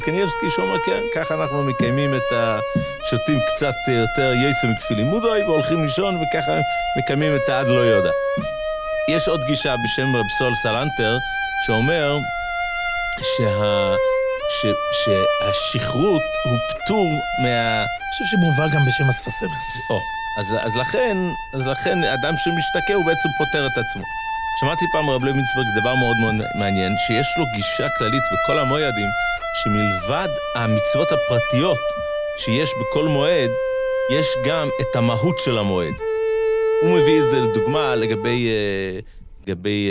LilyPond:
\new Staff \with { instrumentName = "violin" } { \time 4/4 \tempo 4 = 50 ais'4 cis''4. dis''8 f''4 | dis''4 f''4 cis''4 dis''4 | gis''4 g''4 f''4 c''4 | d''4 dis''4 f''4 g''4 |
a''2 g''2 | a''4 g''4 f''4 e''4 | f''8 e''8 d''2 c''4~ | c''2 a'2 | }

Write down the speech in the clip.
קניאבסקי, שהוא אומר, כן, ככה אנחנו מקיימים את השותים קצת יותר יסם כפילים מודוי, והולכים לישון, וככה מקיימים את העד לא יודע. יש עוד גישה בשם רב סול סלנטר, שאומר שה... ש, שהשכרות הוא פטור מה... אני חושב שמובא גם בשם אספסמס. או, אז, אז לכן, אז לכן אדם שמשתכר הוא בעצם פוטר את עצמו. שמעתי פעם רב לוינסברג דבר מאוד מאוד מעניין, שיש לו גישה כללית בכל המועדים, שמלבד המצוות הפרטיות שיש בכל מועד, יש גם את המהות של המועד. הוא מביא את זה לדוגמה לגבי, אה, לגבי